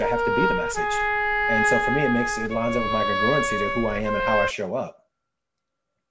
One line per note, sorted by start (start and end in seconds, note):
0.00 0.74 A#4
0.74 2.49 G#4
2.49 4.00 C#5
4.04 4.51 C5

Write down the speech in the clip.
I have to be the message. And so for me, it makes it lines up with my congruency to who I am and how I show up.